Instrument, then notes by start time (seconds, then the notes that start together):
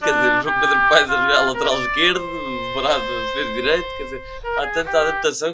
oboe
0.01 D4
0.45 G4
1.07 F4
1.54 A#4
1.70 D5
2.13 C5
4.43 A#4
4.61 G#4
4.85 G4